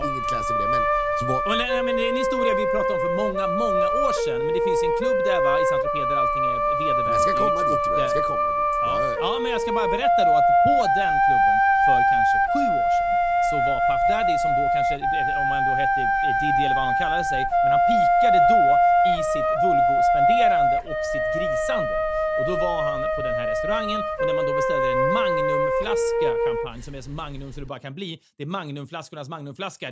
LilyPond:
\new Staff \with { instrumentName = "flute" } { \time 4/4 \tempo 4 = 72 d''2 c''2 | d''4 ais'4 c''4 d''4~ | d''2. ais'4 | f''4 g''2 f''4~ |
f''2 g''2~ | g''4 f''2 dis''8 f''8~ | f''4 dis''2.~ | dis''4 c''2 ais'4 | }